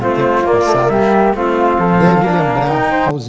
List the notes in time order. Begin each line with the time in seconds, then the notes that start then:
0.00 A3 C4 F4 C5
0.43 A#3 D5
0.65 A3
0.82 A#3
0.89 G3 G4 E5
1.33 A3 C4 F4 F5
1.78 F3 A4
2.22 A#3 D4 A#4
2.66 D#4 G5
2.90 C5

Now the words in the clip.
em tempos passados, deve lembrar aos